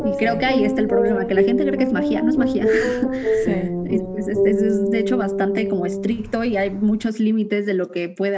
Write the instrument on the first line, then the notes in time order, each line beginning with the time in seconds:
tuba
0.00 C#4
0.47 C4
0.88 A#3
1.33 G3
1.76 C4
1.95 D4
2.15 D#4
2.37 C4
2.62 A3
2.81 B3
3.03 C4
3.23 A3
3.45 F3
3.89 F#3
4.34 G3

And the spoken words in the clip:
Y creo que ahí está el problema, que la gente cree que es magia, no es magia. Sí. es, es, de hecho bastante como estricto y hay muchos límites de lo que puede